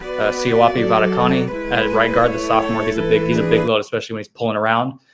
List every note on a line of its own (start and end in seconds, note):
0.00 0.74 B3
0.00 1.49 F#4
0.00 0.74 B4
0.00 1.47 D5
0.75 1.48 F#3
0.75 1.47 A4
1.47 2.22 G#3
1.47 3.33 E4
1.47 2.21 B4
1.47 2.58 B4
2.21 2.96 A3
2.21 2.95 C#5
2.60 3.31 A4
2.96 3.68 E3
2.96 3.68 B4
3.31 3.68 D4
3.31 3.68 G#4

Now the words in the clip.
Uh, Sioape Vatikani at right guard, the sophomore. He's a big he's a big load, especially when he's pulling around.